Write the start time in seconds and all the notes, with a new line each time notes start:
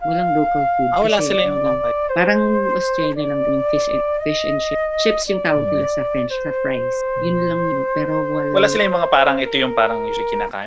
0.00 F5
1.07 D5
2.08 C5
3.14 D5
4.18 D#5
5.26 D5
6.29 C5
9.44 A#4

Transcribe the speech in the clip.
Walang local food. Ah, wala sila yung ano, okay. Parang Australia lang din yung fish and, fish and chips. Chips yung tawag Mm. nila sa French, sa fries. Yun Mm. lang yun. Pero wala. Wala sila yung mga parang ito yung parang usually kinakain.